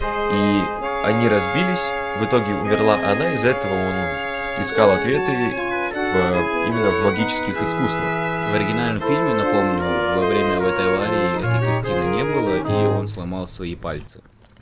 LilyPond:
<<
  \new Staff \with { instrumentName = "violin" } { \time 4/4 \tempo 4 = 147 dis''2 f''2~ | f''2~ f''8 gis''4.~ | gis''8 f''2. fis''8~ | fis''8 a''4 gis''4 fis''4 gis''8~ |
gis''8 fis''2 e''4.~ | e''2 c''2 | d''4 dis''4 cis''4 c''4 | cis''4 c''8 ais'4. gis'4 | }
  \new Staff \with { instrumentName = "trumpet" } { \time 4/4 c''2 cis''2~ | cis''2~ cis''8 dis''4.~ | dis''8 cis''2.~ cis''8~ | cis''2 b'8 a'4 gis'8~ |
gis'8 cis''4 b'2~ b'8~ | b'2 a'2 | ais'4 c''4 ais'4 a'4 | f'8 g'8 gis'4. g'8 dis'4 | }
  \new Staff \with { instrumentName = "saxophone" } { \time 4/4 gis'1~ | gis'1~ | gis'2.~ gis'8 cis'8~ | cis'8 fis'4 f'4 fis'4 e'8~ |
e'4. dis'4 gis'4.~ | gis'2 e'4 f'4~ | f'2.~ f'8. dis'16 | cis'8 dis'8 f'4 dis'8. cis'16 c'4 | }
  \new Staff \with { instrumentName = "tuba" } { \time 4/4 gis2 cis'2~ | cis'2~ cis'8 c'4.~ | c'8 cis'2. a8 | gis8 fis4 cis'4 d'8 cis'4 |
b8 a4 b4 e4.~ | e2 a4 d'4 | c'8 ais8 a4 ais4 f4 | ais,4 cis4 dis4 gis,4 | }
>>